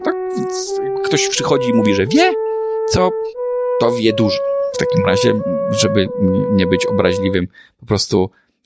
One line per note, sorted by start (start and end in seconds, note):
0.00 0.66 F#4
0.66 1.33 G4
1.36 2.03 B4
2.05 3.34 A4
3.34 4.01 B4
4.06 4.72 C#5
4.72 5.37 B4
5.37 6.05 C#5
6.05 7.40 B4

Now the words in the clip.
Tak? Więc ktoś przychodzi i mówi, że wie, co to wie dużo. W takim razie, żeby nie być obraźliwym, po prostu